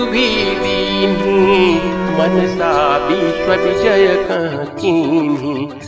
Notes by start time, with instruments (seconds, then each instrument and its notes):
0.00 cello B3, viola D4, violin F#4 B4
0.87 cello G3, violin B4
1.71 cello F#3, viola F#4, violin A#4 C#5
2.56 cello B3, violin B4 D5
3.42 viola G4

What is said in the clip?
भी दीन्ही। मनसा विश्व विजय कहीं